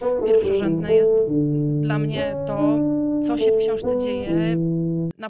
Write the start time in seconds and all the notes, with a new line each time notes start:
0.01 B3
0.21 A3
0.43 G3
0.61 E3
0.87 A3
1.27 D3
2.15 C#4
2.57 D4
3.38 A3
3.83 B3
4.26 E3